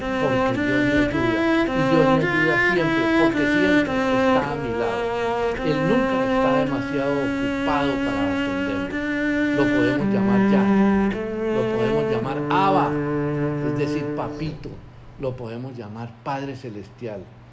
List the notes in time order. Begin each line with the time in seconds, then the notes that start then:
0.00 C4
0.55 D4
1.11 E4
1.67 C4
2.21 F4
2.77 E4
3.33 D4
3.86 C4
4.44 A#3
5.57 C4
6.67 C#4
8.90 D4
9.99 G3
11.13 A3
12.22 D3